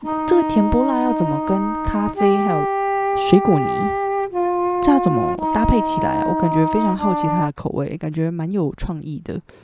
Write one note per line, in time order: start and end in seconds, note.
0.01 2.14 D#4
2.14 4.28 G4
4.29 5.36 F4
5.36 6.95 D#4
6.95 7.49 D4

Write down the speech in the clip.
这个甜不辣要怎么跟咖啡还有水果泥，这要怎么搭配起来啊？我感觉非常好奇它的口味，感觉蛮有创意的